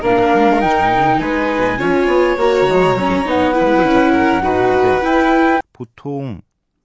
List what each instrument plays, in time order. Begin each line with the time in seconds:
0.00 bassoon A#3, viola D4, violin A#4, flute F5
0.58 bassoon D#4, viola D#4, flute G5
1.18 bassoon G#3, violin B4, flute G#5
1.78 bassoon C#4, viola F4, violin C#5
2.06 bassoon B3
2.37 bassoon A#3, viola F#4, flute A#5
2.68 bassoon G#3
2.94 bassoon F#3, viola C#4
3.25 bassoon B3, viola D#4, flute F#5
3.53 viola E4, violin B4
3.83 bassoon C#4
4.13 violin A#4
4.42 bassoon D#4, viola F#4, violin B4
5.01 viola E4, bassoon E4, flute G5